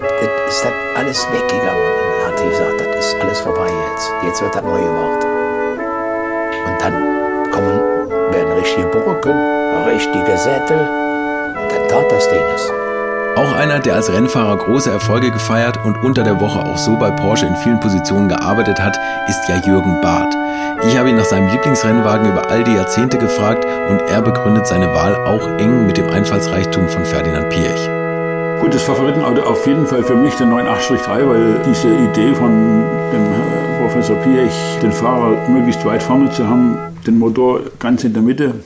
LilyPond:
<<
  \new Staff \with { instrumentName = "trumpet" } { \time 4/4 \tempo 4 = 52 e''4 dis''4 e''4 cis''4 | b'4 a'2 e''4 | fis''2 e''4 d''4 | cis''2 fis''2 |
g''4 fis''4 e''4 fis''4 | e''4 dis''4 e''2~ | e''2 dis''4 e''4~ | e''1 | }
  \new Staff \with { instrumentName = "horn" } { \time 4/4 cis''4 b'2 a'4 | gis'4 e'4 fis'8 gis'8 a'4~ | a'2 b'2 | a'1~ |
a'2 cis''2 | b'1~ | b'1~ | b'1 | }
  \new Staff \with { instrumentName = "trombone" } { \time 4/4 gis'4 fis'4 e'2 | d'4 e'4 d'8 b8 cis'4 | d'2 b4 e'4~ | e'2 d'2 |
e'4 d'4 a'2 | gis'4 fis'4 gis'2~ | gis'2 fis'4 gis'4~ | gis'1 | }
  \new Staff \with { instrumentName = "tuba" } { \time 4/4 cis'4 b8 a8 gis4 a4 | b4 cis'4 d'4 a4 | d'2 gis2 | a4 a,4 d4 d'4 |
cis'4 d'4 a4 fis4 | b4 b,4 e2~ | e4 gis8 a8 b4 e4~ | e1 | }
>>